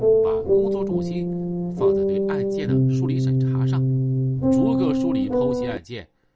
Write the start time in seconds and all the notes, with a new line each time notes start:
0.00 A3
0.47 G3
0.89 F3
1.79 G3
2.66 C3
4.42 C4
5.30 B3